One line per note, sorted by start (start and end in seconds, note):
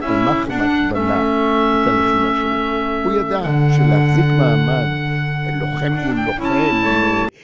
0.00 0.47 C#4
0.00 0.46 E4
0.00 6.82 A4
0.00 0.45 E5
0.46 0.92 D4
0.46 0.94 D4
0.46 0.94 F#5
0.93 3.43 A3
0.93 3.42 C#4
0.93 3.43 E5
3.42 5.93 D3
3.42 6.37 D4
3.42 6.15 F#5
5.94 6.38 D4
6.16 6.38 G5
6.37 6.83 C#4
6.37 7.28 E4
6.37 7.29 A5
6.82 7.28 A3
6.82 7.28 C#5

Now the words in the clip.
על מה חמאס בנה את הלחימה שלו? הוא ידע שלהחזיק מעמד לוחם מול לוחם, אה,